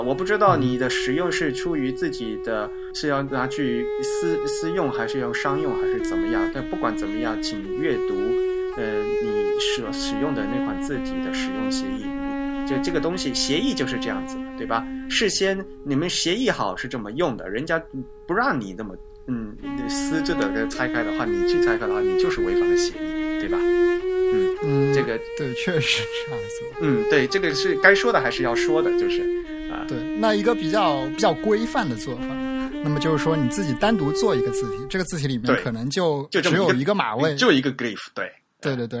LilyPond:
\new Staff \with { instrumentName = "viola" } { \time 4/4 \tempo 4 = 55 fis'2. gis'4~ | gis'4 fis'8 e'8 dis'4 fis'4 | gis'4 cis'4 c'4 cis'4 | c'2 gis'2~ |
gis'2 cis'4 dis'8 f'8 | fis'8 f'8 dis'8 f'8 fis'8 gis'8 ais'4~ | ais'8 gis'8 g'4 f'4 dis'4~ | dis'4. c'8 d'4 g'4 | }